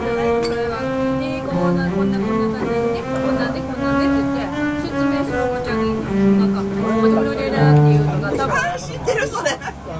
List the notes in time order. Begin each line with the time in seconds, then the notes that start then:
0.00 A#3
0.74 C4
1.51 F3
1.89 G3
2.22 A3
2.64 A#3
3.01 C4
3.76 C#4
4.51 D4
4.90 C#4
5.29 B3
5.68 A3
6.07 G3
6.80 A3
7.56 D3